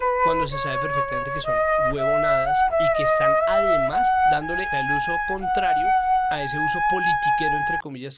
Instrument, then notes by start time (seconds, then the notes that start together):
flute
0.00 B4
0.50 C#5
1.44 D#5
1.97 E5
2.45 F#5
2.70 E5
2.94 D#5
3.41 E5
3.90 F#5
4.40 G#5
5.40 F#5
6.35 G#5